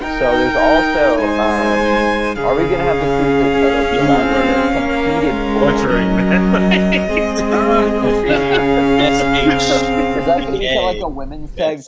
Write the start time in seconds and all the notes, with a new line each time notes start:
0.00 D#4 A#4 G5
1.17 G#3 C5 G#5
2.35 C#3 C#4 G#4 F5
3.54 C#4
4.15 C4
4.72 A#3 A#4
5.29 G#3
5.90 F#3 D#5
7.07 G#3 C4 G#4
8.23 C#3 C#4 F5
9.41 C4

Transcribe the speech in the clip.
So there's also, um, are we gonna have the cruiserweight title be You allowed to be competed for? Butchering that. I don't know how I feel Sheamus. SH. Is that gonna be kind of like a women's tag Yes.